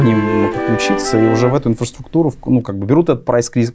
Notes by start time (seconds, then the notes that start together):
0.00 A3 E4 A4 C5
0.26 F4
0.52 B3 E4 G4 D5
0.82 D4
1.04 C4 E5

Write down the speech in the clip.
к ним подключиться, и уже в эту инфраструктуру, ну, как бы берут этот price risk,